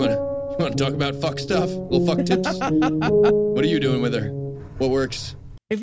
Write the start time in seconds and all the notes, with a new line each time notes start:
0.00 C#4
0.74 C#3
1.51 F#3
1.90 F3
2.28 F#3
2.66 D#3
3.06 G#3
3.81 C#3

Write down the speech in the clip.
want to you want to talk about fuck stuff? Little fuck tips? what are you doing with her? What works? If